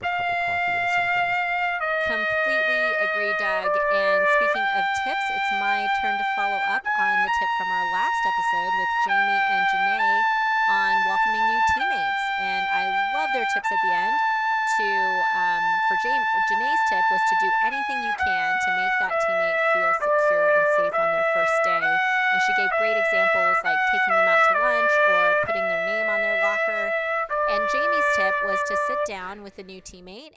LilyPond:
\new Staff \with { instrumentName = "trumpet" } { \time 4/4 \tempo 4 = 66 f''2 dis''2 | d''4 g''2~ g''8 gis''8 | ais''2 g''4 a''4~ | a''4 g''2 a''4~ |
a''2.~ a''8 gis''8 | fis''4 e''4 d''4 e''4 | fis''4 e''4 fis''8 e''8 d''4 | e''2 d''2 | }